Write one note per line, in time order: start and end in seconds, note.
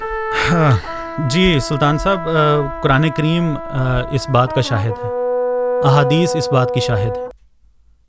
0.00 0.80 A4
0.84 4.46 E4
4.46 4.65 D#4
4.65 4.85 C#4
4.87 7.30 B3